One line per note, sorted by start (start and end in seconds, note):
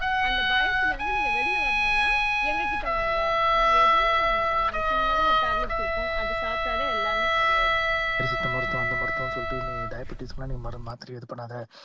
0.00 0.94 F#5
0.98 2.84 G#5
2.84 4.72 E5
4.72 5.66 D#5
5.68 9.90 E5